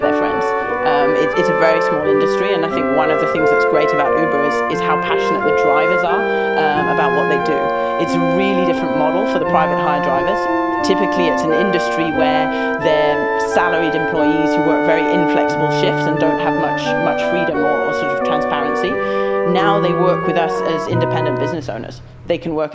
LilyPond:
<<
  \new Staff \with { instrumentName = "trumpet" } { \time 4/4 \tempo 4 = 89 d''1 | e''4 f''8 e''8 d''4 c''4 | f''4 g''4 gis''4 g''4~ | g''2 a''2~ |
a''4 g''2 a''4 | g''4 fis''2. | a''4 g''4 fis''4 d''4~ | d''4 cis''2 b'4 | }
  \new Staff \with { instrumentName = "horn" } { \time 4/4 a'4 b'4 c''4 b'4 | c''2~ c''8 ais'8 a'8 ais'8 | c''4 ais'4 gis'4 cis''4 | c''1 |
d''2 c''8 ais'8 a'4~ | a'1~ | a'4 d''4 cis''4. ais'8 | b'2 ais'4 fis'4 | }
  \new Staff \with { instrumentName = "trombone" } { \time 4/4 fis'4. g'8 a'4 g'4~ | g'4 f'2.~ | f'4 e'4 f'2~ | f'4 e'4 f'2~ |
f'2 e'2~ | e'4 d'2.~ | d'4. e'8 fis'2 | g'2 fis'8 e'8 dis'4 | }
  \new Staff \with { instrumentName = "tuba" } { \time 4/4 d'8 cis'8 b4 fis4 g4 | c'8 ais8 a4 ais4 f8 g8 | a4 g4 f4 ais4 | c'2 f4 f'8 e'8 |
d'8 c'8 ais4 c'4 cis'4~ | cis'4 d'2 d4 | d'8 cis'8 b4 ais4 b4 | g4 e4 fis4 b,4 | }
>>